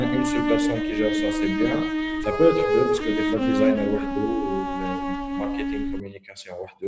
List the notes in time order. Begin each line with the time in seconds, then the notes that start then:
0.00 D4
0.74 D#4
2.23 G#4
2.99 D#4
3.36 C4
3.76 C#4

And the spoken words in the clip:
une seule personne qui gère ça, c'est bien. Ça peut être deux, parce que des fois, designer ou le marketing, communication